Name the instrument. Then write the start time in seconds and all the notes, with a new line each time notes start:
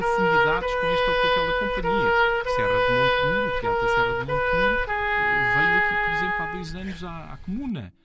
oboe
0.00 A#4
0.61 B4
1.83 A#4
2.45 B4
3.63 A#4
4.28 B4
4.87 G#4